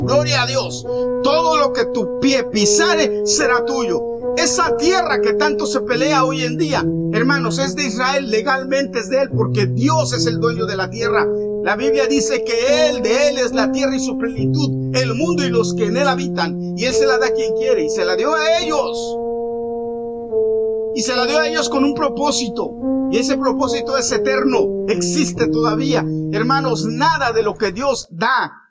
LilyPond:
\new Staff \with { instrumentName = "tuba" } { \time 4/4 \tempo 4 = 71 b,4 b2 gis4 | ais4 b8 ais8 gis4 dis4 | e4 fis2 b,4 | e8 fis8 gis4 a4 b4 |
c'4 c4 f2 | a2 ais2 | a4 ais2 c'4 | ais8 gis8 g8 f8 dis2 | }